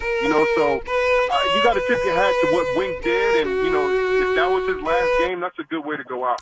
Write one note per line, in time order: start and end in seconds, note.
0.00 0.82 A#4
0.86 1.29 B4
1.31 1.70 C#5
1.70 3.00 B4
3.02 3.44 A#4
3.44 4.84 F#4
4.85 5.29 B4